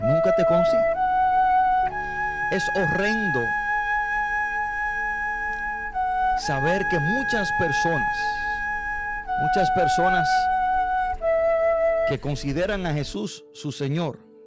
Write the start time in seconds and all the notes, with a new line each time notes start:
0.00 E5
0.94 F#5
1.90 G#5
5.92 F#5
6.41 G#5
9.25 F#5
11.20 E5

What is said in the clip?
Nunca te conocí. Es horrendo saber que muchas personas, muchas personas que consideran a Jesús su Señor,